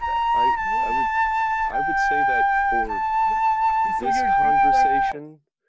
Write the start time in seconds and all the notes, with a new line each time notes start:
0.00 A#5
0.56 A5
1.71 G5
2.88 A5
4.02 G5